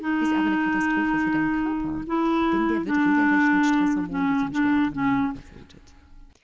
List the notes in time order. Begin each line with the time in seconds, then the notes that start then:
0.00 D#4
2.06 E4
2.85 D4
4.09 C#4
4.50 D4
4.92 C#4